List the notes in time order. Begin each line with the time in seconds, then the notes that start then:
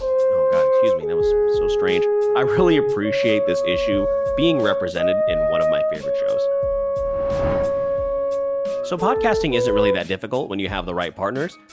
0.00 C5
1.00 G#4
3.01 C#5
4.95 D#5
6.00 C#5
8.98 A4
9.50 B4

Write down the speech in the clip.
oh god, excuse me, that was so strange. I really appreciate this issue being represented in one of my favorite shows. So, podcasting isn't really that difficult when you have the right partners.